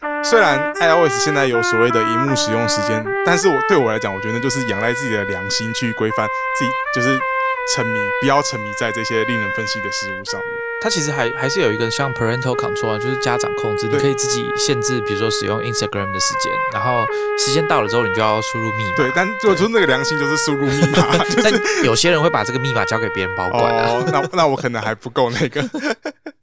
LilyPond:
\new Staff \with { instrumentName = "trumpet" } { \time 4/4 \tempo 4 = 79 d'4 g'4 f'8 e'8 d'4 | g'8 a'8 b'2. | c''4 d''8 c''8 b'4 c''4~ | c''4. ais'2~ ais'8~ |
ais'8 gis'2.~ gis'8~ | gis'4 cis''8 c''8 cis''8 gis'4 ais'8 | c''2 ais'4 gis'4~ | gis'4 ais'2 gis'8 fis'8 | }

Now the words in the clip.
虽然 iOS 现在有所谓的荧幕使用时间，但是我对我来讲，我觉得就是仰赖自己的良心去规范自己，就是 沉迷，不要沉迷在这些令人分析的事物上面。它其实还还是有一个像 parental control 啊，就是家长控制，你可以自己限制，比如说使用 Instagram 的时间，然后时间到了之后，你就要输入密码。对，但就说那个良心就是输入密码， 但有些人会把这个密码交给别人保管。哦，那那我可能还不够那个。